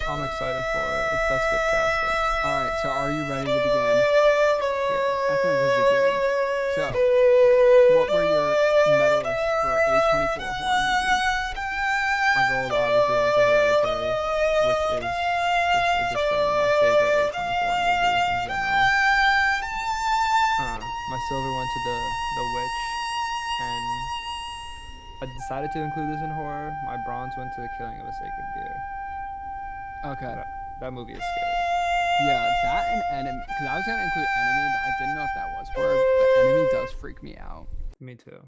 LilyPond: \new Staff \with { instrumentName = "violin" } { \time 4/4 \tempo 4 = 52 e''2. d''4 | cis''2 b'4 d''4 | e''4 fis''4 g''4 d''4 | dis''4 f''4 d''4 f''4 |
g''4 a''4 ais''2~ | ais''2 g''2~ | g''2. f''4~ | f''4 g''2 c''4 | }